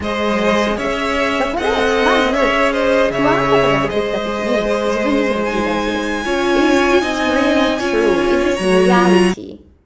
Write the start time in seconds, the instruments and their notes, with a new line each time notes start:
0.00 cello G#3, viola G#4, violin C5 D#5
0.76 cello C#4, violin C#5 E5
1.57 cello C4, viola A4, violin D#5 F#5
2.32 cello C#4, viola G#4, violin C#5 E5
2.72 violin C5 D#5
3.10 cello C#3, violin C#5 E5
3.88 cello G#3, violin C5 D#5
5.44 viola D#4, violin G#5
6.24 cello C#4, viola F4, violin C#5
7.01 cello C4, viola D#4, violin D#5
7.79 cello C#4, viola F4, violin C#5
8.55 cello F#3, viola F#4, violin A#5
8.94 viola F4